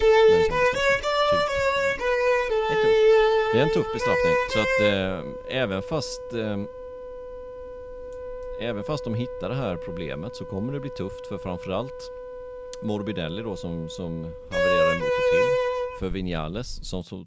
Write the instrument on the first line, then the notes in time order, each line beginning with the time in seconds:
violin
0.00 A4
0.50 B4
0.75 C#5
1.03 D5
1.47 C#5
1.99 B4
2.49 A4
3.99 B4
4.49 C5
4.99 B4
14.51 C#5
14.99 B4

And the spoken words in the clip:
Med en sån bestraffning, typ. Ja. Det är tufft. Det är en tuff bestraffning. Så att eh, även fast eh, Även fast de hittar det här problemet så kommer det bli tufft för framförallt Morbidelli då som, som havererade en motor till. För Vinales som